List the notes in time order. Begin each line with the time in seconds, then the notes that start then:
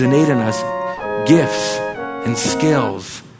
0.00 F#3 F#4 C#5 A#5
0.47 F4
0.98 G#3 D#4 C5 G#5
1.94 A#3 C#4 A#4 F#5
2.42 C4 D#4